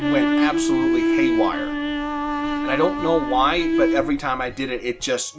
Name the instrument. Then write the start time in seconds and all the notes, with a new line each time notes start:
viola
0.00 D4
0.52 E4
1.51 D4
3.58 E4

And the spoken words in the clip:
went absolutely haywire. And I don't know why, but every time I did it, it just,